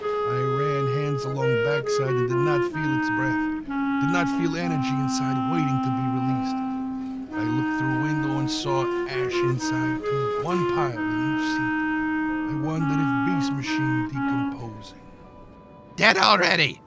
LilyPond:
\new Staff \with { instrumentName = "clarinet" } { \time 4/4 \tempo 4 = 132 gis'2. ais'4 | gis'8 fis'8 f'4 dis'2 | cis'2 c'2~ | c'1 |
dis'2. f'4 | fis'8 f'8 dis'4 gis'4 f'4 | dis'1 | cis'2 dis'4 cis'4 | }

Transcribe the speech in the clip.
I ran hands along backside and did not feel its breath, did not feel energy inside waiting to be released. I looked through a window and saw ash inside too, one pile in each seat. I wondered if beast machine decomposing. Dead already.